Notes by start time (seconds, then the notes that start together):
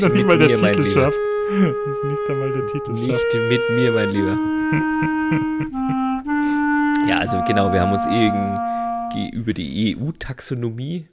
0.00 G#4
3.10 A#4
4.13 D#4
5.69 C4
6.24 D4
7.24 A#3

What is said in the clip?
er nicht mal der mir, Titel schafft. Das ist nicht einmal der Titel nicht schafft. Nicht mit mir, mein Lieber. ja, also genau, wir haben uns irgendwie über die EU-Taxonomie